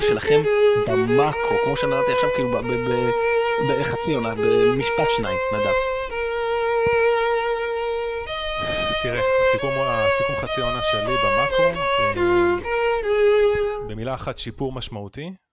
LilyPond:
\new Staff \with { instrumentName = "violin" } { \time 4/4 \tempo 4 = 138 gis'8 a'8 gis'4 fis'8 gis'8 ais'4 | b'2 ais'2~ | ais'2 gis'4 ais'4 | c''2 ais'2~ |
ais'2. dis''4~ | dis''4 c''4 cis''2 | dis''4. cis''4 c''8 cis''4 | f'4 ais'4 gis'2 | }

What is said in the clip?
שלכם במאקרו, כמו שנתתי עכשיו, כאילו בחצי עונה, במשפט שניים, נדב. תראה, הסיכום, הסיכום חצי עונה שלי במאקרו, אה, במילה אחת שיפור משמעותי,